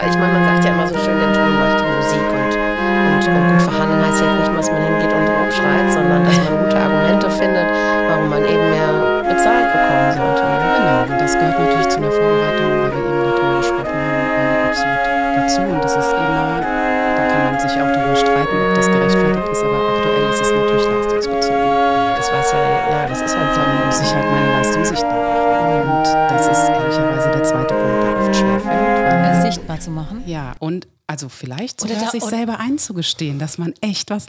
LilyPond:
<<
  \new Staff \with { instrumentName = "flute" } { \time 4/4 \tempo 4 = 65 c''4 dis''4 c''4. cis''8 | dis''4 c''4. cis''8 dis''4 | c''4 dis''4 f''4 fis''4 | f''4 dis''4 cis''4 dis''4 |
f''4 fis''2 f''4 | dis''2. f''4 | fis''4 gis''2 f''4 | g''8 f''8 dis''4 c''4 f''4 | }
  \new Staff \with { instrumentName = "oboe" } { \time 4/4 gis'4 ais'4. gis'4. | ais'4 gis'2 ais'4 | gis'4 c''8 ais'8 gis'4 ais'4 | gis'8 cis''8 c''4 ais'4 gis'4~ |
gis'4 ais'4 gis'4. cis''8~ | cis''4 c''2 cis''4~ | cis''4 dis''4 c''4 ais'4~ | ais'2. gis'4 | }
  \new Staff \with { instrumentName = "horn" } { \time 4/4 f'4 dis'2 f'4 | dis'2 f'4 dis'4~ | dis'4 gis'8 fis'8 f'8 dis'8 cis'8 dis'8 | f'8 gis'16 fis'16 gis'8 fis'8 f'4 dis'4 |
cis'2 dis'4 cis'8 gis'8 | ais'4 gis'2. | ais'4 dis'2 d'4 | dis'8 d'8 dis'2 c'4 | }
  \new Staff \with { instrumentName = "cello" } { \time 4/4 f4 g4 gis4 g8 f8 | g4 gis4 g8 f8 g4 | gis2 cis'8 c'8 ais8 c'8 | cis'4 gis4 ais4 c'4 |
cis'4 ais4 c'4 cis'4 | fis4 gis2 cis'4 | ais4 c'4 gis4 ais4 | dis2 gis8 g8 gis8 f8 | }
>>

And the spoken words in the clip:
ja, ich meine, man sagt ja immer so schön, der Ton macht die Musik und, und, und gut verhandeln heißt jetzt nicht mal, dass man hingeht und rumschreit, sondern dass man gute Argumente findet, warum man eben mehr bezahlt bekommen sollte. Ne? Genau, und das gehört natürlich zu einer Vorbereitung, weil wir eben darüber gesprochen haben, ähm, absolut dazu. Und das ist immer, da kann man sich auch darüber streiten, ob das gerechtfertigt ist, aber aktuell ist es natürlich leistungsbezogen. Ja, das weiß ja, ja, das ist halt Und dann so. muss ich halt meine Leistung sichtbar machen. Mhm. Und das ist ehrlicherweise der zweite Punkt, der oft schwerfällt, weil Es sichtbar zu machen. ja, und also vielleicht Oder sogar da- sich oder- selber einzugestehen, dass man echt was